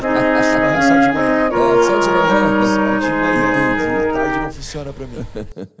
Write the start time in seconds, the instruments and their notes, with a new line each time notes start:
0.00 bassoon C4, clarinet D#4, oboe G#4, flute D#5
0.73 clarinet C#4, bassoon C#4, flute F5
1.12 bassoon C4, clarinet D#4, flute D#5
1.49 bassoon A#3, clarinet F4, oboe A#4, flute C#5
1.90 bassoon G#3
2.25 bassoon G3, clarinet D#4
3.00 bassoon G#3, oboe G#4, flute C5
3.76 bassoon D#3, flute A#4
4.14 oboe G4